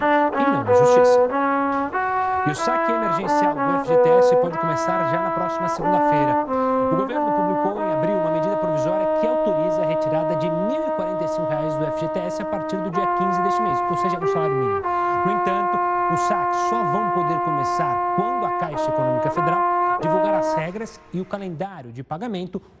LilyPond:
\new Staff \with { instrumentName = "trombone" } { \time 4/4 \tempo 4 = 93 d'8 cis'8 b4 cis'4 fis'4 | e'4 d'8 cis'8 b4 e'4~ | e'4 d'4 c'4 d'4 | dis'1~ |
dis'1 | f'2 g'4 f'4~ | f'1~ | f'4 dis'4 f'4 dis'4 | }